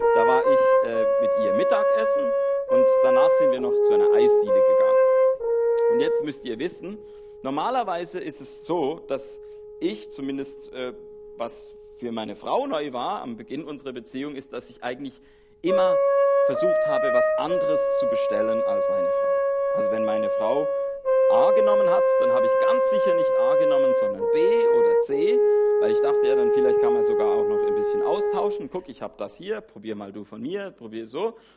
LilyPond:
\new Staff \with { instrumentName = "horn" } { \time 4/4 \tempo 4 = 67 ais'8 c''8 cis''2 c''4 | gis'4 c''4 ais'4 gis'4~ | gis'1~ | gis'1~ |
gis'4. cis''4 dis''4 cis''8~ | cis''2.~ cis''8 c''8~ | c''2. ais'4 | gis'1 | }